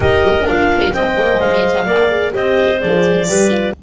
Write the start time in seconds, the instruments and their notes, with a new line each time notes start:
0.00 double bass D#4, horn G4, clarinet A#4 D#5
0.44 double bass D4, horn F4, clarinet F5
0.93 double bass C4, horn C5, clarinet D#5 G5
1.16 double bass A#3
1.40 double bass G#3, clarinet F5
1.85 double bass A#3, horn A#4, clarinet D5
2.09 horn G#4
2.31 double bass C4, horn G4, clarinet C5 D#5
2.80 double bass F3, horn G#4, clarinet D5
3.28 double bass G3, horn G4, clarinet B4
3.50 horn F4